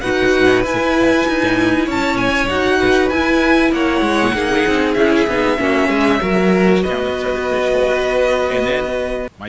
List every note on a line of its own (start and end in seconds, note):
0.00 0.63 D#4
0.00 0.63 F#4
0.00 1.85 B4
0.00 0.62 F#5
0.63 2.48 E4
0.63 1.25 E4
0.63 1.89 G#5
1.27 1.87 D#4
1.85 2.49 C#4
1.85 2.78 C#5
1.85 2.17 A5
2.17 2.48 G#5
2.48 3.11 D#4
2.48 3.12 F#4
2.48 3.09 F#5
2.79 3.72 B4
3.09 3.72 E4
3.09 4.34 E4
3.09 3.71 G#5
3.72 4.01 A#3
3.72 4.34 C#5
3.72 4.93 F#5
4.01 4.32 G#3
4.33 4.64 A#3
4.33 4.96 D#4
4.33 5.58 G#4
4.66 4.95 C4
4.93 5.26 C#4
4.93 5.28 E4
4.93 6.79 E5
5.26 5.57 B3
5.26 5.57 D#4
5.57 5.88 A#3
5.57 6.19 C#4
5.57 5.88 F#4
5.88 6.19 G#3
5.88 6.19 G#4
6.20 6.84 F#3
6.20 9.28 F#4
6.20 6.82 A#4
6.82 9.28 B3
6.82 9.28 B4
6.82 9.28 D#5